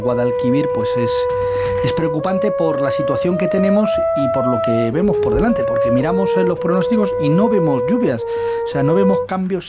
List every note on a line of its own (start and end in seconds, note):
0.00 2.18 B4
2.19 3.28 C#5
3.29 3.82 D#5
3.82 4.91 E5
4.92 5.46 G#4
5.46 6.00 C#5
6.00 6.54 A#4
6.55 8.17 B4
8.17 8.71 A#4
8.71 9.25 B4